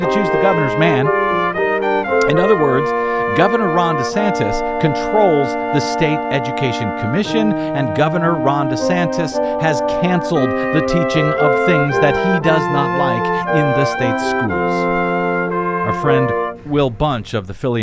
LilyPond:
<<
  \new Staff \with { instrumentName = "trumpet" } { \time 4/4 \tempo 4 = 116 c''2 d''4 dis''8 g''8 | f''8 dis''8 d''2. | f''1~ | f''2 g''2~ |
g''1 | dis''4 e''4 f''4 g''4 | a''2 g''2 | f''2 c''4 d''4 | }
  \new Staff \with { instrumentName = "horn" } { \time 4/4 g'4 gis'2 ais'4 | c''4 ais'2.~ | ais'1~ | ais'1~ |
ais'4 c''4 d''2 | c''2. ais'4 | a'8 ais'8 c''8 a'8 d''4 c''8 g'8 | a'2. ais'4 | }
  \new Staff \with { instrumentName = "trombone" } { \time 4/4 dis'2 f'4 dis'8 d'8 | c'8 f'2.~ f'8 | d'1~ | d'2 dis'2~ |
dis'2 d'2 | g'2 c'4 f'8 e'8 | f'2. e'4 | c'2 f'2 | }
  \new Staff \with { instrumentName = "tuba" } { \time 4/4 c'8 ais8 gis4 g8 f8 g4 | a4 ais2.~ | ais1~ | ais2 dis2 |
dis'4 c'4 b2 | c'4. ais8 a4 g4 | f2 ais4 c'4 | f2. ais4 | }
>>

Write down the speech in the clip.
to choose the governor's man. In other words, Governor Ron DeSantis controls the State Education Commission, and Governor Ron DeSantis has canceled the teaching of things that he does not like in the state's schools. Our friend Will Bunch of the Philly